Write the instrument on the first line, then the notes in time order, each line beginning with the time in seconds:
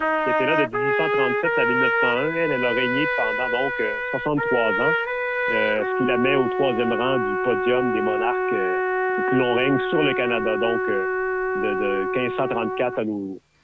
trumpet
0.00 D#4
0.73 G#4
1.43 A#4
2.15 B4
4.37 A#4
5.06 B4
5.79 F#4